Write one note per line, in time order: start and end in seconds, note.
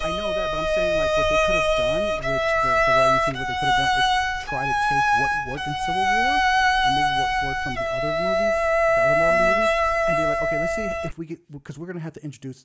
0.00 2.19 D#5
2.22 3.33 E5
3.33 4.44 F#5
4.46 5.57 G#5
5.57 7.75 F#5
7.75 11.09 E5